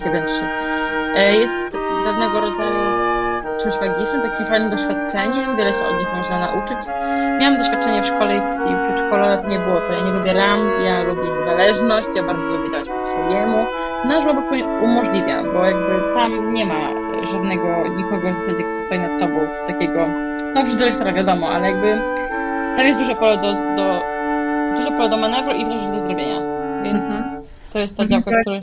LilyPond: <<
  \new Staff \with { instrumentName = "flute" } { \time 4/4 \tempo 4 = 70 g''2 ais''4 gis''4 | g''2. gis''4 | f''2 fis''4 e''4~ | e''4 dis''4 cis''4 fis''4 |
gis''4 e''4 d''4 cis''4~ | cis''2 fis''2~ | fis''4 g''2 fis''4~ | fis''1 | }
  \new Staff \with { instrumentName = "oboe" } { \time 4/4 ais'2 dis''4 d''4 | ais'2 c''2 | gis'2 fis'4 b'4 | cis''4 b'4 ais'4 b'4~ |
b'4 a'4 b'4 a'4~ | a'1~ | a'4 b'4 a'2~ | a'1 | }
  \new Staff \with { instrumentName = "clarinet" } { \time 4/4 dis'4. f'8 g'8 f'4. | dis'1 | cis'2. gis'4 | fis'2 e'4 fis'4 |
e'1~ | e'2 d'2~ | d'2 e'4 d'4~ | d'2. cis'4 | }
  \new Staff \with { instrumentName = "bassoon" } { \time 4/4 dis2 dis'4 ais,4 | dis4 dis'8 d'8 c'8 ais8 gis4 | cis'4 b4 ais4 gis4 | ais4 b4 cis'4 dis'4 |
e'4 cis'4 gis4 a4~ | a2 d'2 | c'4 b4 cis'4 d'4~ | d'2 d2 | }
>>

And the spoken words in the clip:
1-3, e, jest pewnego rodzaju czymś magicznym, takim fajnym doświadczeniem, wiele się od nich można nauczyć. Miałam doświadczenie w szkole i w przedszkolu, ale to nie było to. Ja nie lubię ram, ja lubię niezależność, ja bardzo lubię działać po swojemu. Nasz żłobek mi umożliwia, bo jakby tam nie ma żadnego, nikogo w zasadzie, kto stoi nad tobą, takiego, no oprócz dyrektora wiadomo, ale jakby tam jest duże pole do, do duże pole do manewru i wręcz do zrobienia. Więc mhm. to jest ta działka, którą